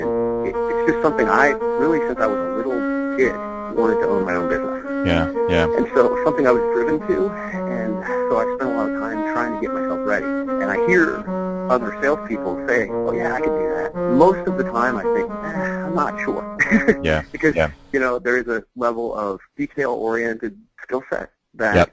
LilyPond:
\new Staff \with { instrumentName = "bassoon" } { \time 4/4 \tempo 4 = 112 ais,4 ais4 a4 ais4 | c'4 cis'4 gis4 ais4 | c'4 cis'4 ais4 b4 | ais4 gis4 fis4 b4 |
cis'4 dis'4 c'4 cis'8 c'8 | ais8 gis8 fis4 gis4 cis4 | ais,4 dis4 f4 fis8 gis8 | ais8 gis8 fis4 gis4 cis4 | }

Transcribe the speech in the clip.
And it, it's just something I really, since I was a little kid, wanted to own my own business. Yeah. Yeah. And so it was something I was driven to, and so I spent a lot of time trying to get myself ready. And I hear other salespeople say, "Oh yeah, I could do that." Most of the time, I think, eh, "I'm not sure," Yeah. because Yeah. you know there is a level of detail-oriented skill set that Yep.